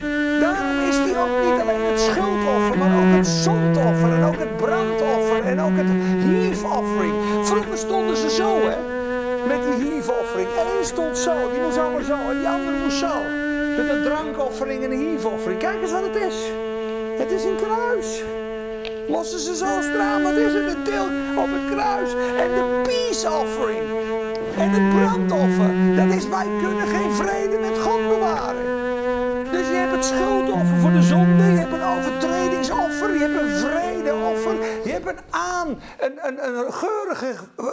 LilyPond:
\new Staff \with { instrumentName = "cello" } { \time 4/4 \tempo 4 = 55 d'8 cis'8 b8 a8 gis8 fis8 e4 | a4 fis4 gis4 a4 | b4 ais4 b4 cis'4 | d'4 a2.~ |
a2 d'4 cis'4 | b4 a4. g8 fis4 | gis4 a4 b4 c'4 | f4 c'4 d'4 a4 | }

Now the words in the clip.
Daarom is die ook niet alleen het schuldoffer, maar ook het zondoffer en ook het brandoffer en ook het heave-offering. Vroeger stonden ze zo, hè, met die heave-offering. Eén stond zo, die moest allemaal zo en die andere moest zo. Met de drankoffering en de heave-offering. Kijk eens wat het is. Het is een kruis. Lossen ze zo stram, wat is het? Een til op het kruis. En de peace offering. En het brandoffer. Dat is, wij kunnen geen vrede met God bewaren. Dus je hebt het schuldoffer voor de zonde, je hebt een overtredingsoffer, je hebt een vredeoffer, je hebt een aan, een, een, geurige